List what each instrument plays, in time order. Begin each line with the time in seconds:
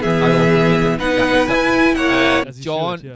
0.00 cello E3, viola B3, violin G#4 E5
0.98 cello B3, viola D#4, violin B4 F#5
1.47 viola E4, cello E4, violin G#5
1.95 cello A#3, violin C#5 F#5